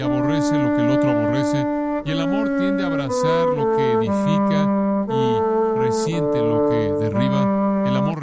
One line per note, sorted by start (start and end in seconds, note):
0.00 2.03 D4
2.04 3.06 C#4
3.06 3.55 B3
3.55 4.04 A3
4.04 5.06 G3
5.06 6.07 A3
6.11 7.11 D3
7.11 8.13 G3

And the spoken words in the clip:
aborrece lo que el otro aborrece. Y el amor tiende a abrazar lo que edifica y resiente lo que derriba. El amor